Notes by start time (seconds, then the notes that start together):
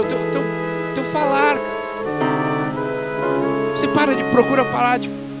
0.00 E3 G#4 B4 E5
1.34 A3 E4 A4 C#5
2.04 D3 F#4 D5
2.72 G#3 E4 B4
3.39 A3 A4 C#5
3.77 G#3
4.09 F#3 F#4 D#5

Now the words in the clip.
O teu, teu, teu falar. Você para de, procura parar de